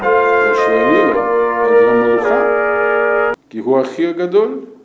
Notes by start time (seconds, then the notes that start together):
0.00 A3 F4 C5 F5
0.57 D#5
1.12 A#3 A#4 D5
1.70 A#4
2.21 G#4 A#4 D5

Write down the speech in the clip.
вашуэлило эт вамелуха, кигуахия гадоль